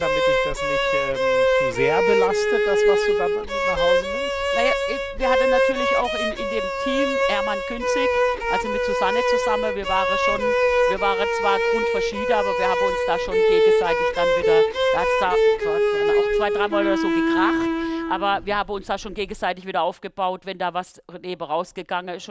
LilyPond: \new Staff \with { instrumentName = "violin" } { \time 4/4 \tempo 4 = 104 c''4 cis''4 c''4 ais'4 | gis'2 cis''8 c''8 cis''4~ | cis''4 c''4 cis''8 dis''8 cis''4~ | cis''4. b'4 ais'8 b'4~ |
b'4 cis''4 b'4 ais'4~ | ais'4 b'2 a'4 | b'8 c''8 a'8 c''8 b'8 a'8 gis'4~ | gis'4 e'2. | }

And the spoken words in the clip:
damit dich das nicht ähm, zu sehr belastet, das, was du dann mit nach Hause nimmst? Naja, wir hatten natürlich auch in, in dem Team Ermann Künzig, also mit Susanne zusammen, wir waren schon, wir waren zwar grundverschieden, aber wir haben uns da schon gegenseitig dann wieder, da hat es da zwar, zwar auch zwei, dreimal oder so gekracht, aber wir haben uns da schon gegenseitig wieder aufgebaut, wenn da was neben rausgegangen ist